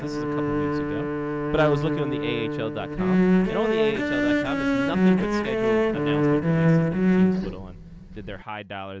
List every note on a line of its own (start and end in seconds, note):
0.00 2.97 D3
2.97 3.45 F#3
3.45 3.94 A3
3.97 4.46 D4
4.46 4.93 C#4
4.93 5.18 F#3
5.21 5.45 G#3
5.45 5.93 A3
5.93 6.42 D3
6.42 6.91 E3
6.93 7.42 F#3